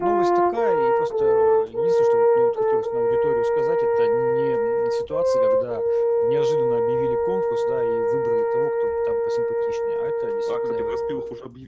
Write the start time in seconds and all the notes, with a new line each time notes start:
0.00 F4
0.54 A#4
1.10 A4
1.73 A#4
2.55 A4
2.83 A#4
5.10 C5
5.67 A#4